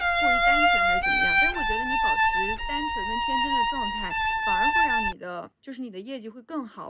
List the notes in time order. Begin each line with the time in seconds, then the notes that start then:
0.00 F5
1.01 G5
1.54 A5
2.58 A#5
4.10 A5